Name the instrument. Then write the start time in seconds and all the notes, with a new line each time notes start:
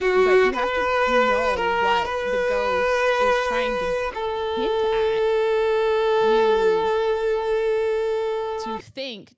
violin
0.00 F#4
0.53 B4
1.56 A#4
2.05 B4
4.14 A4